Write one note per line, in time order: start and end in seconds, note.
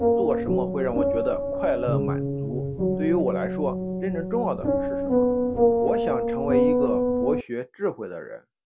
0.00 0.46 A#3
0.47 0.94 F#3
0.95 1.87 C#4
1.87 2.78 C#3
2.78 4.63 F#3
4.64 5.09 C#4
5.09 5.55 B3
5.56 6.48 A#3
6.48 7.41 B3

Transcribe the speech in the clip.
做什么会让我觉得快乐满足？对于我来说，真正重要的是什么？我想成为一个博学智慧的人。